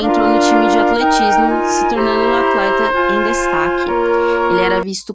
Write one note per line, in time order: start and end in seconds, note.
0.00 0.97 D4
0.00 0.97 F4
0.00 1.94 A#4
0.00 0.98 F5
0.97 1.46 D#4
0.97 1.94 D#4
0.97 1.47 G5
1.47 1.94 F4
1.47 1.95 G#5
1.94 2.91 E4
1.94 2.90 G4
1.94 3.86 C5
1.94 2.92 A#5
2.93 4.83 F4
2.93 3.88 F4
2.93 3.87 G#5
3.86 4.83 A#3
3.86 4.83 A#4
3.86 4.83 C#5